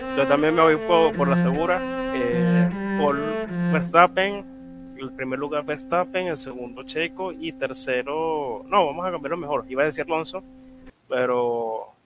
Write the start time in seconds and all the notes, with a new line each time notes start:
0.00 C4
0.38 A#3
0.74 A3
1.15 F3
1.57 C4
2.32 F3
2.71 G3
3.09 A3
3.49 F3
3.87 C4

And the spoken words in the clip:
yo también me voy por, la segura. Eh, por Verstappen, el primer lugar Verstappen, el segundo Checo y tercero, no, vamos a cambiarlo mejor. Iba a decir Alonso, pero